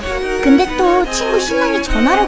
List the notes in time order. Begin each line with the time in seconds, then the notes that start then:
0.00 F#4 C#5 F#5
0.07 A#3
0.21 D#4 A#4
0.43 C#4 E4
0.62 D#4 B4
0.68 B3
0.83 A#3 C#5
1.03 C4 G#4 D#5 G#5
1.25 F#4
1.46 C#4 E4 C#5
1.86 C4 D#4 D#5 F#5
2.09 C#4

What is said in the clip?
근데 또 친구 신랑이 전화를